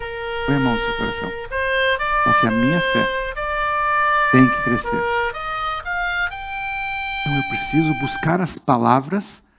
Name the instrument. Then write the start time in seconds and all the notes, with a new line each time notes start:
oboe
0.00 A#4
1.51 C5
1.98 D5
2.48 C5
3.35 D5
4.84 A#4
5.33 D#5
5.84 F5
6.30 G5